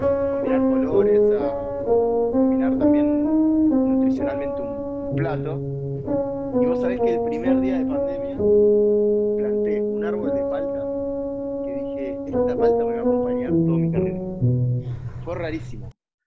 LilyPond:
\new Staff \with { instrumentName = "tuba" } { \time 4/4 \tempo 4 = 129 cis'4 c'4 gis4 cis'4 | ais4 c'4 d'4 dis'4 | c'4 cis'2 cis4~ | cis4 cis'4 b4 ais4 |
c'4 cis'4 gis2~ | gis2 cis'2~ | cis'2~ cis'8 b8 ais4 | b4 e4 fis4 b,4 | }